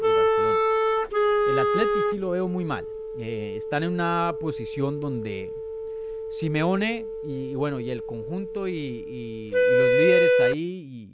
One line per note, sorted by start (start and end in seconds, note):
0.00 1.05 A4
1.11 2.13 G#4
2.13 9.50 A4
9.51 10.54 B4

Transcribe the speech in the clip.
el Barcelona. El Atleti sí lo veo muy mal. Eh, están en una posición donde Simeone y, bueno, y el conjunto y, los líderes ahí